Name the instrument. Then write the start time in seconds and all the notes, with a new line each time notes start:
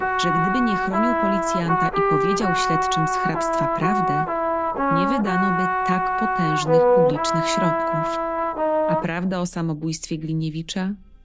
trombone
0.00 F#4
0.92 E4
1.68 F#4
1.93 G4
2.41 F#4
3.34 E4
3.82 F#4
4.27 E4
4.76 C#4
5.25 F#4
6.66 B3
7.14 E4
8.56 D#4